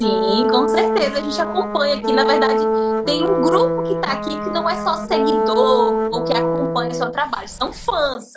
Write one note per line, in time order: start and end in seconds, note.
0.00 1.01 A3
1.01 2.01 G#3
2.01 3.03 A3
3.04 4.05 E3
4.06 5.08 G#3
5.08 6.10 A3
6.11 7.13 E3